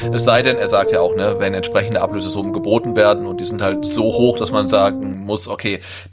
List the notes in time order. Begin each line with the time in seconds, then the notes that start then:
0.00 A#2
0.40 A#3
0.81 A3
1.23 A#3
2.06 D#4
2.42 E4
2.81 F4
3.65 D4
4.10 A#3
4.48 C4